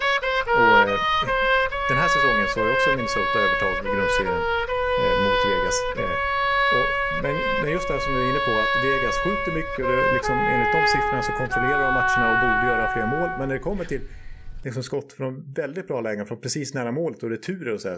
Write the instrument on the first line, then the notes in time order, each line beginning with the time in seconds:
oboe
0.00 C#5
0.21 C5
0.46 A#4
0.86 D#5
1.26 C5
1.70 C#5
2.56 C5
2.97 C#5
3.84 B4
4.24 A#4
4.67 B4
5.96 C#5
7.23 C5
7.66 C#5
9.81 C5
10.22 G#4
11.49 F#4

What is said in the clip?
och eh, den här säsongen så har ju också Minnesota övertag i grundserien eh, mot Vegas. Eh, och, men, men just det här som du är inne på, att Vegas skjuter mycket och det, liksom, enligt de siffrorna så kontrollerar de matcherna och borde göra fler mål. Men när det kommer till liksom skott från väldigt bra lägen, från precis nära målet och returer och så här,